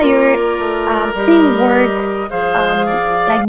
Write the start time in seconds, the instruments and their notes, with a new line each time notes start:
0.00 bassoon A#3, clarinet F4, oboe A#4, flute D5
0.58 bassoon A3
1.13 bassoon G3, clarinet G4, flute D#5
2.29 bassoon F3, clarinet G#4, oboe C5, flute F5
2.86 oboe D5